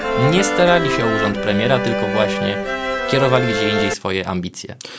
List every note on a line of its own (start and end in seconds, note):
0.00 0.32 A3
0.00 0.34 C4
0.00 0.66 A4
0.00 0.65 F5
0.32 0.65 B3
0.32 0.67 D4
0.65 1.32 C4
0.65 0.99 E4
0.65 0.99 G4
0.65 1.31 E5
0.99 1.32 F4
0.99 1.32 A4
1.32 2.64 G3
1.32 3.28 G4
1.32 2.63 B4
1.32 2.65 D5
2.63 2.98 C4
2.63 3.94 C5
2.63 3.30 E5
2.98 3.29 B3
3.28 3.94 A3
3.28 3.94 A4
3.28 3.94 F5